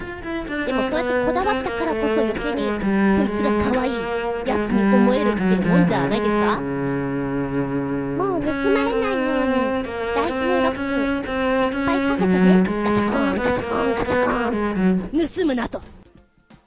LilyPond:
\new Staff \with { instrumentName = "cello" } { \time 4/4 \tempo 4 = 128 f'8 e'8 d'8 c'8 b4 c'8 ais8 | a4 ais8 gis8 g4 gis4 | ais4. gis8 g4 gis8 fis8 | f8 cis8 gis4 cis2~ |
cis2 cis'4 c'4~ | c'4 ais4 c'4 cis'4 | c'4 cis'4 fis4 gis4 | cis'8 b8 ais4 b8 ais8 gis8 fis8 | }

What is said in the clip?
でもそうやってこだわったからこそ余計に、そいつが可愛いやつに思えるってもんじゃないですか？もう盗まれないように、大事にロック、いっぱいかけてね。ガチャコーン、ガチャコーン、ガチャコーン。盗むなと。